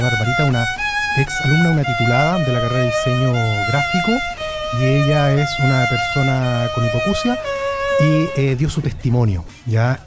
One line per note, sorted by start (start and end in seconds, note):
0.00 0.24 F#5
0.24 0.50 F5
0.52 0.77 F#5
0.77 1.26 G#5
1.26 1.78 F#5
1.83 2.31 F5
2.31 3.33 D#5
3.33 4.35 F5
4.37 5.37 D#5
5.37 6.39 F5
6.42 7.44 D#5
7.44 8.46 C#5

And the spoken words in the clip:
Barbarita, una ex alumna, una titulada de la carrera de diseño gráfico, y ella es una persona con hipocusia y eh, dio su testimonio, ¿ya?